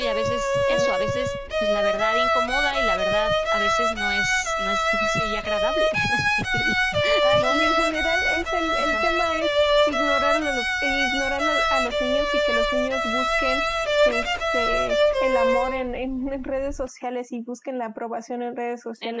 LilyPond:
\new Staff \with { instrumentName = "violin" } { \time 4/4 \tempo 4 = 121 cis''2. dis''4 | e''4 fis''8 e''8 dis''4 e''4 | fis''4 e''2 dis''4 | gis''4 fis''4 d''4 e''4 |
fis''4 e''2 d''4 | e''4 fis''2 e''4 | d''2 e''2 | d''8 e''16 f''16 e''4 d''8 c''4. | }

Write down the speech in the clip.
Y a veces eso, a veces pues la verdad incomoda y la verdad a veces no es, no es dulce y agradable, ¿qué te digo? no, y en general es el, el tema es ignorar a los ignorar a los niños y que los niños busquen este el amor en, en, redes sociales y busquen la aprobación en redes sociales en